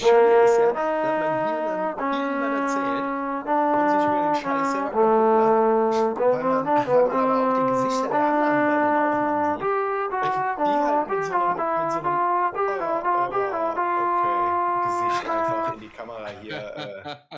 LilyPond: \new Staff \with { instrumentName = "trombone" } { \time 4/4 \tempo 4 = 122 ais4. dis'2~ dis'8 | cis'2. d'4~ | d'4 cis'4 a2~ | a8 b8 c'8 d'8 b8 c'4.~ |
c'8 d'2. g'8~ | g'8 fis'4 d'4 g'8 f'8 e'8~ | e'8 f'4 g'8 e'8 f'8 g'8 e'8 | f'2. e'4 | }